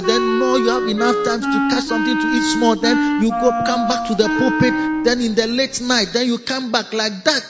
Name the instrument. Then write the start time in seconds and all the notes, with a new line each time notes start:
clarinet
0.00 F#4
0.94 G#4
1.38 C#4
1.85 D#4
2.78 D4
3.27 A#3
4.21 D#4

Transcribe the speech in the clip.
Then no, you have enough time to catch something to eat small. Then you go come back to the pulpit. Then in the late night, then you come back like that.